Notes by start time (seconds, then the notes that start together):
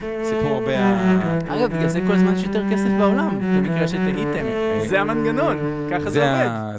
0.00 A3
0.74 G3
0.96 F#3
1.22 E3
1.47 D3
1.70 E3
1.94 F#3
2.45 G3
3.40 F#3
3.66 E3
3.90 F#3
4.14 D3
4.37 A3
4.86 D3